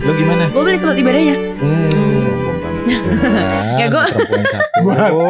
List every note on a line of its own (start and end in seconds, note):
0.00 0.51 G3
0.00 3.14 D4
0.00 0.51 G4
0.00 0.48 B4
0.48 1.55 F#3
0.48 0.78 A4
0.48 1.53 D5
0.79 1.02 G4
1.02 1.55 A4
1.55 2.59 G3
1.55 2.61 G4
1.55 3.12 B4
2.59 3.11 G#3
2.59 3.62 E4
3.13 3.62 A#3
3.13 3.62 C#4
3.13 3.62 C#5